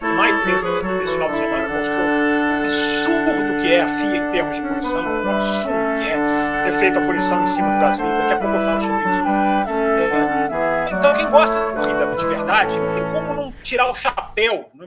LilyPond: <<
  \new Staff \with { instrumentName = "flute" } { \time 4/4 \tempo 4 = 143 cis''2. e''4 | fis''1~ | fis''1~ | fis''8 e''2 fis''4.~ |
fis''4 a''4 g''4 fis''4 | e''4 a''4 g''4 e''4 | fis''4 e''4 d''4 cis''4 | b'2 a'2 | }
  \new Staff \with { instrumentName = "oboe" } { \time 4/4 a'4. b'8 a'2~ | a'1~ | a'2.~ a'8 b'8~ | b'4. a'2~ a'8~ |
a'2 b'4 c''4 | b'4 a'4 b'4 a'4~ | a'4 gis'4 fis'4 e'4 | fis'4 e'8 d'8 cis'2 | }
  \new Staff \with { instrumentName = "clarinet" } { \time 4/4 e'4 fis'8 gis'8 fis'4 e'4 | d'1~ | d'1~ | d'4. cis'4 d'4.~ |
d'1 | e'4. d'4. cis'4 | d'8 cis'8 b4 a2~ | a4 gis4 e2 | }
  \new Staff \with { instrumentName = "bassoon" } { \time 4/4 a8 gis8 fis8 f8 fis8 e8 d8 cis8 | d1~ | d4. d'4. cis'8 b8 | a8 g4 a4 d4.~ |
d4 fis4 g4 a4 | g4. fis8 g4 a4 | d4 e4 fis8 gis8 a4 | d4 e4 a,2 | }
>>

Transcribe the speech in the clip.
Que mais vezes esse, final de semana mostrou o absurdo que é a FIA em termos de punição, né? o absurdo que é ter feito a punição em cima do Gasly. Daqui a pouco eu falo sobre isso. É, então, quem gosta de corrida de verdade, não tem como não tirar o chapéu, é